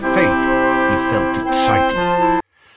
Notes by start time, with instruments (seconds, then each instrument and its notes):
0.00 bassoon C3, clarinet E4, oboe G4, flute C5
1.43 bassoon C4, oboe C5, flute G5
1.94 bassoon F3, clarinet F4, flute A5
2.18 clarinet E4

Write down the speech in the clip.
fake, he felt excited.